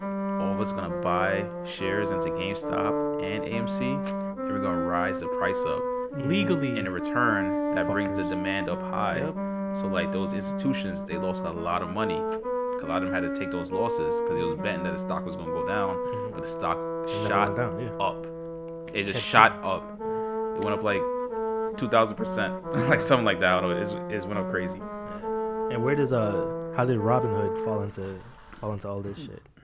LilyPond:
\new Staff \with { instrumentName = "bassoon" } { \time 4/4 \tempo 4 = 69 g4 f4 e4 d4 | g4 c'4 b4 cis'4 | d'2 fis8. g4~ g16~ | g8. fis8 gis8 a8 b8 cis'4 ais16~ |
ais8. fis4 b4 e4~ e16~ | e2 gis4 a4 | b8 a8 gis8 fis8 e4 f4 | fis8 gis8 a4 e4 a4 | }